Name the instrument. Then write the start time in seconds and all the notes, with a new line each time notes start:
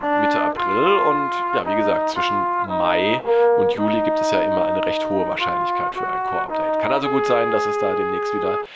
trombone
0.01 D4
0.56 F4
1.64 D#4
2.15 F4
2.69 D#4
3.25 A#3
3.77 D#4
5.39 F4
5.94 F#4
6.49 D#4
7.03 G#4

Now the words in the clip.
Mitte April und ja, wie gesagt, zwischen Mai und Juli gibt es ja immer eine recht hohe Wahrscheinlichkeit für ein Core-Update. Kann also gut sein, dass es da demnächst wieder